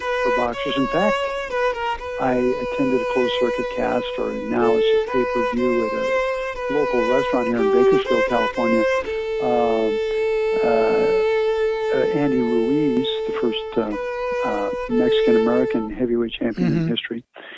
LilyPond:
\new Staff \with { instrumentName = "violin" } { \time 4/4 \tempo 4 = 121 b'4 cis''2 b'8 ais'8 | b'1~ | b'4~ b'16 a'4 b'4 c''8.~ | c''4~ c''16 b'2 g'8.~ |
g'16 c''8 b'8 c''4 a'4.~ a'16~ | a'1~ | a'1 | b'2 a'2 | }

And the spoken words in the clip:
for boxers. In fact, I attended a closed circuit cast, or now it's a pay per view at a local restaurant here in Bakersfield, California. Um, uh, uh, Andy Ruiz, the first uh, uh, Mexican American heavyweight champion mm-hmm. in history,